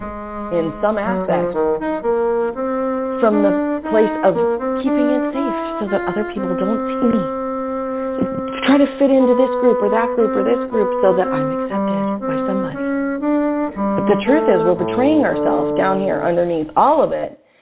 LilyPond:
\new Staff \with { instrumentName = "bassoon" } { \time 4/4 \tempo 4 = 118 gis2 fis8 f8 dis8 dis'8 | ais4 c'4. d'4 dis'8~ | dis'8 ais8 c'8 d'4 e'4 f'8~ | f'8 c'2.~ c'8~ |
c'2 b2 | c'4 b4 c'4 g4 | c'4 cis'4 d'4 g4 | a4 a,4 d2 | }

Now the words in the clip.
in some aspects from the place of keeping it safe so that other people don't see me. Try to fit into this group or that group or this group so that I'm accepted by somebody. But the truth is we're betraying ourselves down here underneath all of it